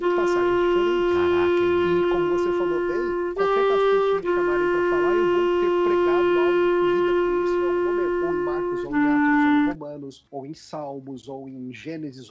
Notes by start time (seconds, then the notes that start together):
0.00 F4
3.36 G4
4.23 F4
8.88 D4